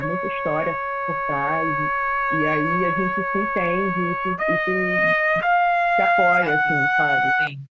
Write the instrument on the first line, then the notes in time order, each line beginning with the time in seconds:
trumpet
0.00 C#5
4.38 D#5
5.42 F5
6.46 F#5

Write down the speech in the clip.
Muita história por trás. E aí a gente se entende e se, e se, se apoia, assim, sabe? Sim.